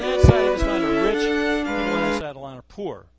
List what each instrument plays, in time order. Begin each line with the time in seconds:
0.00 cello B3, viola F#4, violin B4 D5
0.56 cello C#4, viola E4, violin E5
0.80 violin A4
1.11 cello D4, viola D4, violin F#5
1.64 cello G#3, violin B4 F5